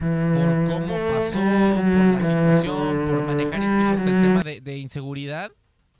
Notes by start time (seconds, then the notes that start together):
0.00 E3
0.88 A3
1.34 G3
1.75 F#3
2.21 E3
2.65 D3
3.54 G3
3.97 F#3